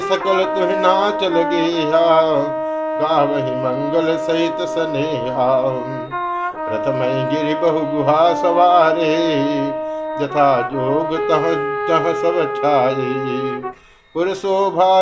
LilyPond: \new Staff \with { instrumentName = "trombone" } { \time 4/4 \tempo 4 = 140 g'8 f'8 dis'2 d'4 | dis'1~ | dis'1~ | dis'2~ dis'16 f'4 dis'8.~ |
dis'2.~ dis'16 d'8.~ | d'16 dis'2.~ dis'8. | fis'4 dis'4 gis'2~ | gis'2.~ gis'8. fis'16 | }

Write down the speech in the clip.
सकल तुह नाचल गेहा, गावहि मंगल सहित सनेहा। प्रथम गिरि बहु गुहा सवारे यथा जोग तह तह सब छाए पुर शोभा